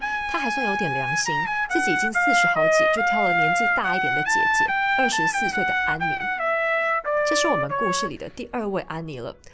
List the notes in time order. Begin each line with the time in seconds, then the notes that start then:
0.00 G#5
1.25 A#5
1.46 G#5
1.69 F#5
2.13 F5
2.55 D#5
2.97 F5
3.83 F#5
4.25 A5
4.68 G5
5.12 A5
5.33 G5
5.52 F#5
5.99 G5
6.19 F#5
6.39 E5
7.04 D5
7.69 C#5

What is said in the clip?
他还算有点良心，自己已经四十好几，就挑了年纪大一点的姐姐，二十四岁的安妮。这是我们故事里的第二位安妮了。